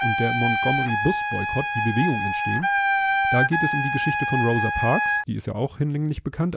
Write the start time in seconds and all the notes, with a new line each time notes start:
0.00 G5
0.87 G#5
2.62 G5
3.50 G#5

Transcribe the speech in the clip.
und der Montgomery Bus Boykott, wie Bewegungen entstehen. Da geht es um die Geschichte von Rosa Parks, die ist ja auch hinlänglich bekannt,